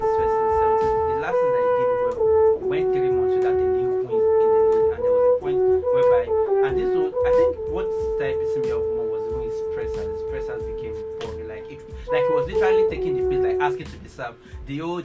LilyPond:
\new Staff \with { instrumentName = "horn" } { \time 4/4 \tempo 4 = 139 a'2. b'4~ | b'4 a'4 fis'2~ | fis'4. a'2 b'8~ | b'8 fis'4 b'4 a'8 g'8 fis'8~ |
fis'8 b'4 a'2~ a'8~ | a'1~ | a'1 | b'4 a'4 fis'2 | }